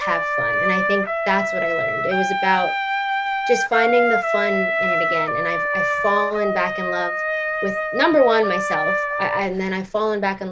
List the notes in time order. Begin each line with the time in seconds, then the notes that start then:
0.00 D5
1.06 E5
2.10 G5
3.71 F5
4.22 E5
5.26 D5
6.34 D#5
8.42 D5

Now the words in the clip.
have fun. And I think that's what I learned. It was about just finding the fun in it again. And I've I've fallen back in love with number one myself I, and then I've fallen back in